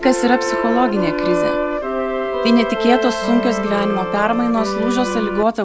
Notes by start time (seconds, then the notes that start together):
0.00 F4 A4 C5
0.47 E4
0.93 D4 B4 D5
1.80 C4 G4 C5 E5
2.31 B3
2.73 A3 A4
3.20 G3
3.64 F3 D5
4.54 G3 G4 B4
5.01 F4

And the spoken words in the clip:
kas yra psichologinė krizė? Tai netikėtos sunkios gyvenimo permainos, lūžio sąlygota